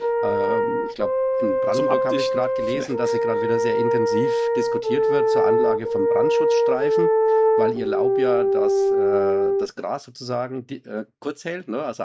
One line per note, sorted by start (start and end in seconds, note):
0.00 0.96 A#4
0.99 2.90 C5
2.90 4.83 A#4
4.83 5.79 A4
5.82 6.77 A#4
6.77 7.74 A4
7.75 9.68 G4